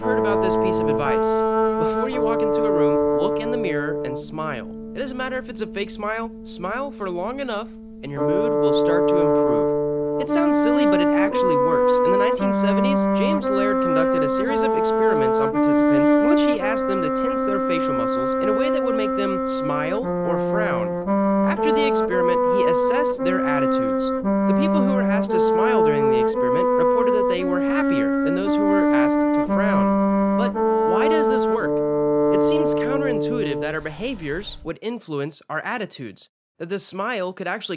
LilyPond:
\new Staff \with { instrumentName = "bassoon" } { \time 4/4 \tempo 4 = 57 a,4 a4 d2 | a2.~ a8. d16~ | d4.~ d16 d'4 b4 g16~ | g8. c'4 a4 d'4 c'16~ |
c'2. f4 | g8 a8 b4 c'4 g4 | a4 b4 cis'4 d'4 | g4 a4 d2 | }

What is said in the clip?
heard about this piece of advice. Before you walk into a room, look in the mirror and smile. It doesn't matter if it's a fake smile, smile for long enough and your mood will start to improve. It sounds silly, but it actually works. In the 1970s, James Laird conducted a series of experiments on participants in which he asked them to tense their facial muscles in a way that would make them smile or frown. After the experiment, he assessed their attitudes. The people who were asked to smile during the experiment reported that they were happier than those who were asked to frown. But why does this work? It seems counterintuitive that our behaviors would influence our attitudes, that the smile could actually